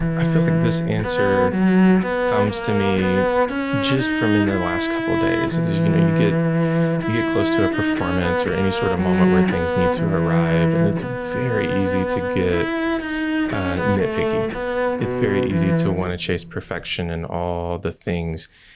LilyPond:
\new Staff \with { instrumentName = "cello" } { \time 4/4 \tempo 4 = 120 e2 b4 fis4 | b4 ais4 b4 cis'4 | dis'4 e'2 e4~ | e2 e'4. dis'8 |
cis'8 b8 ais4 fis4 b4 | e2 b2~ | b4 e'4 dis'4 cis'8 b8 | a4 b4 b,4 e4 | }